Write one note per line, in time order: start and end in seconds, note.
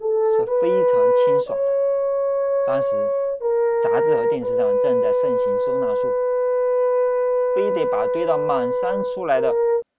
0.00 0.47 A4
0.47 1.45 B4
1.46 3.40 C#5
3.40 4.39 A#4
4.41 9.33 B4
9.34 9.82 A#4